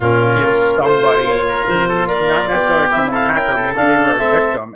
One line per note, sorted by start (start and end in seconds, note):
0.00 0.41 A#2
0.00 0.85 C#4
0.00 0.82 F4
0.00 0.83 A#4
0.42 0.81 A#3
0.81 1.23 A3
0.81 2.90 F4
0.81 1.44 C5
0.81 1.24 C5
1.24 1.66 A#3
1.24 1.67 C#5
1.48 1.88 A#4
1.67 2.07 F3
1.67 2.07 C5
1.88 2.07 A4
2.07 2.49 A#3
2.07 2.49 A#4
2.07 2.91 D5
2.49 2.94 B3
2.49 3.11 G4
2.90 3.33 C4
2.90 3.73 E4
2.90 3.12 E5
3.11 3.31 A4
3.11 3.33 F5
3.33 3.75 C#4
3.33 3.55 A#4
3.33 3.74 G5
3.55 4.58 A4
3.75 4.17 D4
3.75 4.17 F5
4.17 4.58 A3
4.17 4.58 C4
4.17 4.58 E5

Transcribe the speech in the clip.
gives somebody who's not necessarily a criminal hacker, maybe they were a victim